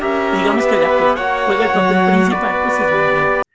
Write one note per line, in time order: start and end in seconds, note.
0.00 0.59 C#4
0.00 1.16 G4
0.00 0.58 A#4
0.00 1.15 E5
0.58 1.17 B3
0.58 1.16 B4
1.15 1.73 A#3
1.15 2.91 F#4
1.15 2.31 C#5
1.15 2.31 F#5
1.73 2.31 F#3
2.31 3.43 B3
2.31 3.43 B4
2.31 3.43 D5
2.91 3.43 G4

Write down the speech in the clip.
digamos que la que juega el papel principal, pues es María,